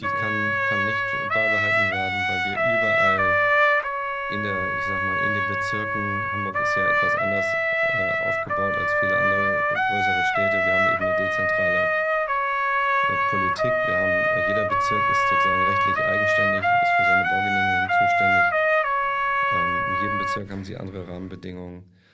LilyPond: \new Staff \with { instrumentName = "trumpet" } { \time 4/4 \tempo 4 = 94 cis''2 e''4 fis''4 | e''4 d''4 cis''2~ | cis''2~ cis''16 d''4 e''8.~ | e''4~ e''16 d''2 fis''8.~ |
fis''16 e''4 dis''2 cis''8.~ | cis''4~ cis''16 dis''4.~ dis''16 cis''4~ | cis''4 dis''4 f''4 fis''4 | f''4 dis''8 cis''2~ cis''8 | }